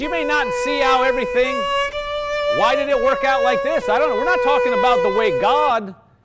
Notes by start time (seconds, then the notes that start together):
0.02 B4
1.43 C#5
1.92 D5
2.90 C#5
3.81 B4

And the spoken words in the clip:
You may not see how everything, why did it work out like this? I don't know. We're not talking about the way God